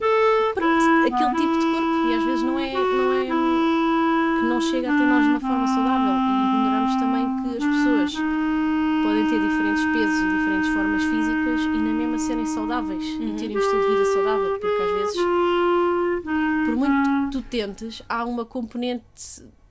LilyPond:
\new Staff \with { instrumentName = "clarinet" } { \time 4/4 \tempo 4 = 111 a'4 e'4 b8 e'4.~ | e'4 fis'4 e'2~ | e'4 d'4 c'2~ | c'2 d'4 dis'4~ |
dis'1~ | dis'1~ | dis'4 g'2 gis'4 | f'2 dis'4 cis'4 | }